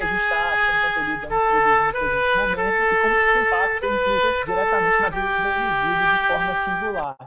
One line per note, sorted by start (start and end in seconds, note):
0.00 1.26 G#4
1.29 1.93 A4
1.93 2.56 B4
2.56 3.82 A4
3.82 4.45 B4
4.47 5.11 A4
5.11 7.02 G4